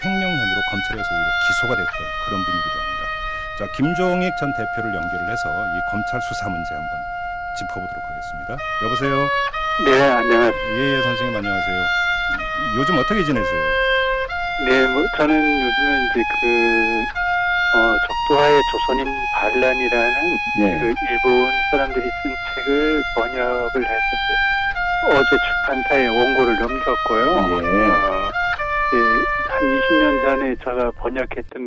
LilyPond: \new Staff \with { instrumentName = "oboe" } { \time 4/4 \tempo 4 = 63 fis''4 f''4 dis''2 | f''1~ | f''4 dis''8 cis''8 dis''8 cis''8 c''4 | f''4 dis''4 c''4 f''4 |
g''4 gis''4 f''4 ais''4 | gis''2 g''4 f''4~ | f''4 g''4 f''4 g''4 | dis''4 d''8 dis''16 f''16 d''4 c''4 | }